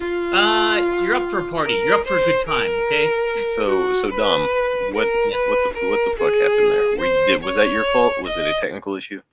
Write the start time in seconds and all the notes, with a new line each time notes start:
0.00 F4
1.63 A#4
2.04 C5
2.46 A#4
3.66 F#4
4.10 B4
4.94 A#4
5.31 B4
5.74 A#4
6.18 G#4
6.98 C5
7.42 C#5
8.25 D#5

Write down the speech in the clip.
uh, you're up for a party. You're up for a good time. Okay. So, so Dom, what Yes. what the what the fuck happened there? Were you did was that your fault? Was it a technical issue?